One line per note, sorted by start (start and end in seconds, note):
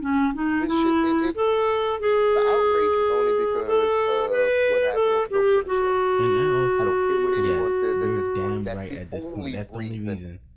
0.00 0.33 C#4
0.33 0.66 D#4
0.66 1.32 E4
1.34 1.99 A4
1.99 3.64 G#4
3.65 4.29 A4
4.29 4.93 B4
4.93 5.26 A4
5.30 5.63 G4
5.65 8.62 F#4